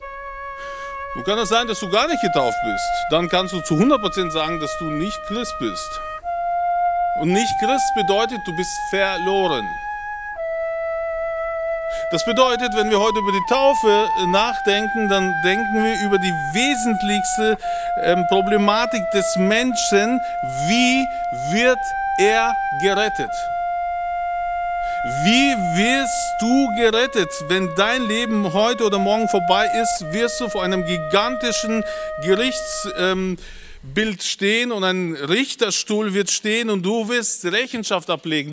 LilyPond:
\new Staff \with { instrumentName = "flute" } { \time 4/4 \tempo 4 = 58 cis''2 f''4 dis''4~ | dis''2 f''4 g''4 | gis''2 e''2 | fis''8 b''8 a''4 g''2 |
fis''4 f''4 e''4 f''4~ | f''4 g''4. f''4.~ | f''2 cis''2 | f''4 dis''2. | }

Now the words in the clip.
Nun kann es sein, dass du gar nicht getauft bist. Dann kannst du zu 100 Prozent sagen, dass du nicht Christ bist. Und nicht Christ bedeutet, du bist verloren. Das bedeutet, wenn wir heute über die Taufe nachdenken, dann denken wir über die wesentlichste ähm, Problematik des Menschen. Wie wird er gerettet? Wie wirst du gerettet? Wenn dein Leben heute oder morgen vorbei ist, wirst du vor einem gigantischen Gerichts... Ähm, Bild stehen und ein Richterstuhl wird stehen und du wirst Rechenschaft ablegen.